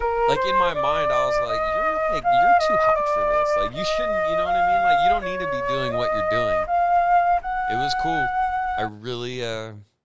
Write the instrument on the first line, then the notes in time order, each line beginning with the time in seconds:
flute
0.00 A#4
0.35 C5
0.74 D5
1.46 D#5
2.23 F5
2.59 D#5
2.95 D5
3.73 D#5
4.45 F5
5.20 C#5
5.91 D#5
6.67 F5
7.41 F#5